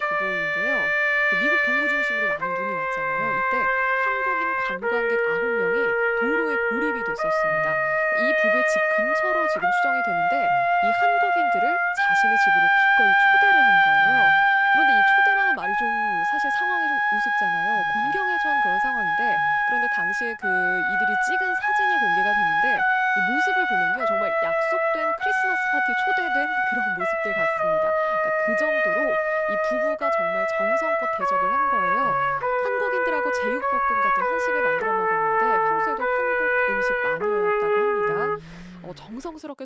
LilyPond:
\new Staff \with { instrumentName = "trumpet" } { \time 4/4 \tempo 4 = 50 d''2 c''2 | ais'2 dis''2 | f''2 g''2~ | g''4 gis''2.~ |
gis''4 fis''4 gis''4 fis''4 | e''4 fis''4. e''8 dis''4~ | dis''4 e''4 cis''4 b'4 | cis''8 b'8 a'4 b'4 gis'4 | }